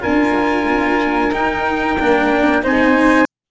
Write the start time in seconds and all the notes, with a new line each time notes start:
0.00 D4 F4 A#4 G#5
1.31 D#4 G5
1.99 A#3 D4
2.62 C4 D#4 C5 G#5